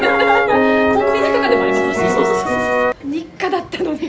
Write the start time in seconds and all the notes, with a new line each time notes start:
0.00 C#4 G#4 F5
0.48 C4 D#4 D#5
0.98 C#4 E5
1.45 A#3 F#4
1.93 F#4 A#4
2.00 F#3
2.45 B3 B4 D#5